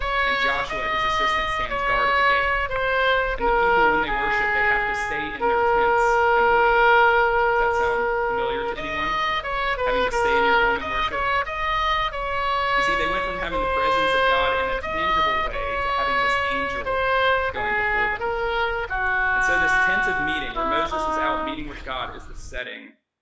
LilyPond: \new Staff \with { instrumentName = "oboe" } { \time 4/4 \tempo 4 = 89 cis''4 dis''4. cis''4. | c''4 ais'4 gis'2 | ais'1~ | ais'4 dis''4 cis''8 b'8 ais'4 |
dis''8 cis''8 dis''4 cis''2 | c''2 dis''4 cis''4~ | cis''4 c''4 gis'4 ais'4 | fis'2~ fis'8 e'8 dis'4 | }